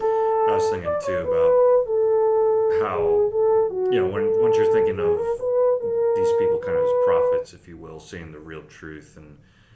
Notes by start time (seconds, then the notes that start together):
0.00 A4
0.84 D5
1.03 C#5
1.24 B4
1.86 A4
2.91 G#4
3.31 A4
3.70 F#4
4.13 A4
4.95 G#4
5.16 A#4
5.39 B4
5.80 A#4
6.60 B4